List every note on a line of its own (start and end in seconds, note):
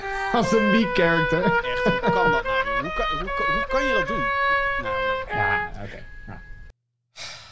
0.00 0.41 G4
0.42 0.81 C5
0.81 1.41 B4
1.41 1.61 A#4
1.63 2.02 B4
2.02 2.42 A#4
2.44 2.64 C5
2.64 2.83 C#5
2.83 3.23 D#5
3.26 3.66 C#5
3.68 4.05 C5
4.05 4.83 C#5
4.83 5.24 C5
5.29 5.70 G#4